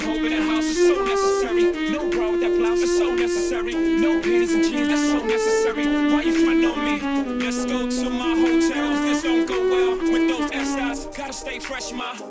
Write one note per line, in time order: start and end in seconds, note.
0.00 0.75 D#4
0.75 0.94 F4
0.94 1.44 G4
1.49 1.73 F4
1.73 1.98 D#4
1.99 3.72 F4
3.72 4.22 E4
4.23 4.47 F4
4.47 4.71 E4
4.71 5.21 D4
5.23 5.73 A4
5.74 6.23 D4
6.23 6.73 E4
6.74 6.99 D4
7.00 7.24 C#4
7.24 8.23 B3
8.23 8.73 E4
8.73 9.22 D4
9.22 9.47 E4
9.48 9.98 F#4
10.00 10.37 E4
10.37 10.50 D4
10.51 11.01 C#4